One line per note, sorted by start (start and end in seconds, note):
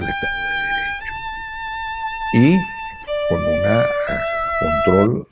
0.00 1.00 G5
1.00 3.04 A5
3.07 4.07 D5
4.07 5.07 E5